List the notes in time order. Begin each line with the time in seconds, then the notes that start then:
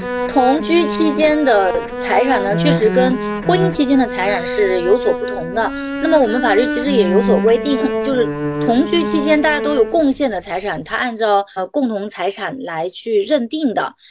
0.00 B3
0.30 A#3
0.58 G#3
1.26 A#3
1.89 B3
2.50 E3
2.82 F#3
3.11 G#3
3.45 E3
3.74 B3
5.60 C#4
6.24 D4
6.86 G3
7.49 A3
8.12 D3
8.75 G#3
9.36 A3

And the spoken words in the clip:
同居期间的财产呢，确实跟婚姻期间的财产是有所不同的。那么我们法律其实也有所规定， 就是。同居期间，大家都有贡献的财产，它按照呃共同财产来去认定的。